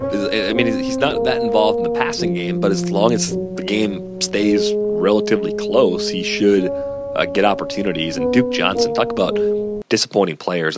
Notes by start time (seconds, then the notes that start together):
0.00 C#4
0.55 C4
1.11 A#3
2.18 F3
3.30 F#3
4.38 G#3
6.57 C#4
8.17 B3
8.74 A#3
9.27 G#3